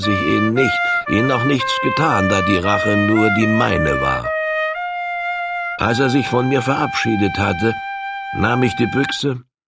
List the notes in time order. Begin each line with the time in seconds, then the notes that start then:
0.02 D5
0.55 F5
1.05 D5
1.58 C5
2.09 D5
2.62 D#5
3.15 F5
3.40 D#5
3.67 D5
4.23 D#5
4.74 F5
5.81 G5